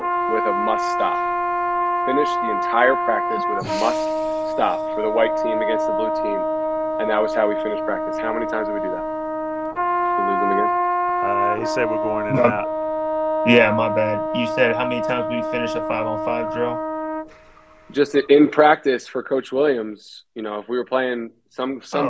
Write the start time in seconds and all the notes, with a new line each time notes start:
0.00 F4
3.66 D#4
9.75 F4
11.60 D#4